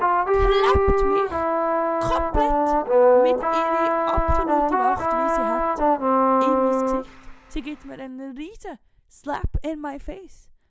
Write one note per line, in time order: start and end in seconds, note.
0.00 0.26 F4
0.26 1.30 G4
1.30 2.33 E4
2.33 2.85 D4
2.86 3.39 B3
3.41 4.46 E4
4.47 4.71 D4
4.71 4.97 F#4
4.99 5.78 E4
5.78 5.99 D4
5.99 7.05 C4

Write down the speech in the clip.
klebt mich komplett mit ihrer absoluten Macht, wie sie hat, in mein Gesicht Sie gibt mir einen riesen Slap in my face.